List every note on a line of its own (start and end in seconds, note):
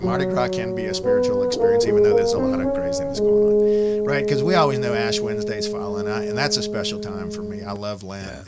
0.01 1.03 F#3
1.03 1.56 B3
1.59 1.85 A#3
1.85 2.11 G#3
2.11 2.37 A#3
2.37 2.62 C4
2.62 3.15 C#4
3.15 7.75 G#3